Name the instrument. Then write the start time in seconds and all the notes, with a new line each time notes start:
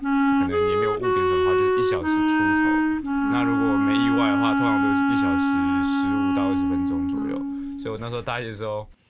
clarinet
0.00 C#4
0.49 G#4
1.00 F#4
1.99 D#4
3.02 C#4